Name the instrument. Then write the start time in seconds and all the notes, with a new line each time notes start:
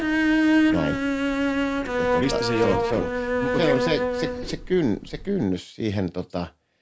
cello
0.00 D#4
0.74 C#4
1.86 B3
2.23 A#3
2.94 B3